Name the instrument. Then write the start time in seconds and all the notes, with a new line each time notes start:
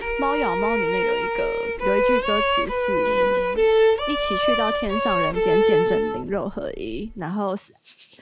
violin
0.00 A#4
1.79 B4
2.22 C#5
2.68 B4
3.55 A4
3.98 D5
4.89 C#5
5.34 A4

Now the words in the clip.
《猫咬猫》里面有一个有一句歌词是：“嗯、一起去到天上人间，见证灵肉合一。”然后，